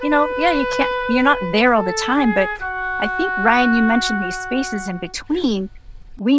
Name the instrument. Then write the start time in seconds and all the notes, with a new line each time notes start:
oboe
0.00 B4
1.75 A4
2.16 G#4
2.59 F#4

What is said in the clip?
you know, yeah, you can't, you're not there all the time. But I think, Ryan, you mentioned these spaces in between. We